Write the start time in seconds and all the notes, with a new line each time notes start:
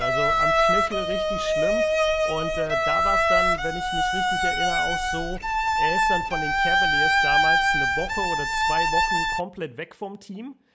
0.00 E5
0.90 D#5
2.69 E5
3.57 F#5
5.42 A5
6.30 G5
8.08 A5